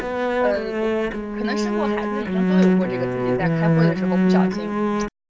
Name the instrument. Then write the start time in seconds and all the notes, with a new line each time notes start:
cello
0.00 B3
0.55 A3
1.12 G#3
2.26 F#3
2.84 B2
3.39 E3
3.94 F#3
4.53 G#3